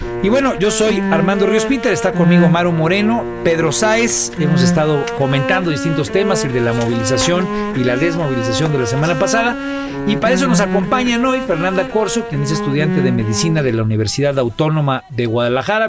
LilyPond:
\new Staff \with { instrumentName = "cello" } { \time 4/4 \tempo 4 = 141 ais,4 ais8 a8 g4 a4 | ais4 f4 ais,2~ | ais,2~ ais,16 f4 ais8.~ | ais16 c'4 cis'4 a4 ais8.~ |
ais16 c'4 gis4 cis'4 c'8.~ | c'16 ais4 c'4 cis'4 cis8. | fis8 f8 fis8 gis8 ais8 c'8 cis'8 c'8 | ais4 gis4 fis4 gis4 | }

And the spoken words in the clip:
Y bueno, yo soy Armando Ríos Peter, está conmigo Maro Moreno, Pedro Sáez, hemos estado comentando distintos temas, el de la movilización y la desmovilización de la semana pasada, y para eso nos acompañan hoy Fernanda Corso, quien es estudiante de medicina de la Universidad Autónoma de Guadalajara.